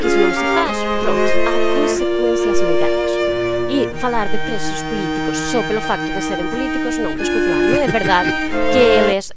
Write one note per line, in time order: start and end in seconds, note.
0.00 0.65 C#4
0.00 0.34 F4
0.00 0.33 G#4
0.00 0.65 F5
0.35 0.67 G4
0.35 0.65 A#4
0.65 1.31 G#3
0.65 0.99 G#4
0.65 1.96 C5
0.65 1.95 D#5
1.01 1.32 F#4
1.32 1.97 A3
1.32 3.92 F4
1.96 3.27 A#3
1.96 8.48 A#4
1.96 3.94 D5
3.27 3.91 A#2
3.91 6.52 D#3
3.91 7.19 D#4
3.91 7.17 G5
6.54 7.17 D#4
7.17 7.82 D4
7.17 7.82 F4
7.17 7.82 G#5
7.82 9.13 D#4
7.82 8.50 D#4
7.82 8.49 G5
8.51 9.13 A3
8.51 9.13 C5
8.51 9.13 F5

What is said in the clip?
que iso non se faz, pronto, há consecuencias legais. E falar de presos políticos só pelo facto de serem políticos, non, desculpa lá, non é verdade que eles